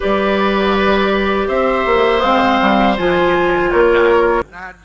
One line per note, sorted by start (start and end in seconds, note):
0.00 1.48 G3
0.00 2.22 G4
0.00 1.47 B4
0.00 1.48 D5
1.47 1.85 C4
1.47 3.69 C5
1.47 2.21 E5
1.85 2.22 A#3
2.21 2.60 G#3
2.21 2.97 C4
2.21 2.95 F5
2.61 2.98 G3
2.97 3.73 F3
2.97 4.42 F4
2.97 3.70 G#5
3.70 4.42 A#3
3.70 4.42 A#4
3.70 4.42 C#5